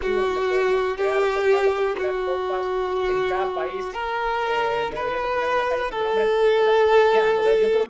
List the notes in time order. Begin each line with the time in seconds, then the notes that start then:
0.01 F#4
0.97 G4
1.97 F#4
3.93 A#4
4.95 B4
5.91 A4